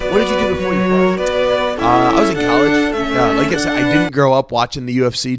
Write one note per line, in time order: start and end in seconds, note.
0.00 0.57 B3
0.00 1.76 F#4
0.00 0.88 B4
0.00 0.57 D5
0.59 1.17 F#3
0.59 1.17 C#5
0.91 1.17 A#4
1.17 1.77 B3
1.17 1.75 B4
1.17 1.76 D5
1.75 2.35 C#4
1.75 2.36 E4
1.75 3.81 A4
1.75 2.34 E5
2.34 2.92 D4
2.34 2.95 D4
2.34 2.92 F#5
2.92 3.51 A3
2.92 3.53 C#4
2.92 3.51 E5
3.52 4.09 D4
3.52 4.09 F#5
3.81 4.09 B4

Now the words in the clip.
What did you do before you fought? Uh, I was in college. Yeah, like I said, I didn't grow up watching the UFC.